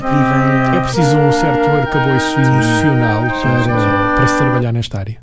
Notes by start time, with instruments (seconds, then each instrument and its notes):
0.00 bassoon C4, clarinet C4, oboe G4, flute D#5
0.92 bassoon A#3, clarinet D4, oboe A#4, flute F5
1.85 bassoon D#4, clarinet D#4, flute G5
3.28 oboe C5
3.67 bassoon B3, clarinet D4, oboe D5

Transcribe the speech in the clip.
Que vivem. É preciso um certo arcabouço sim. emocional sim, para, sim, para se trabalhar nesta área.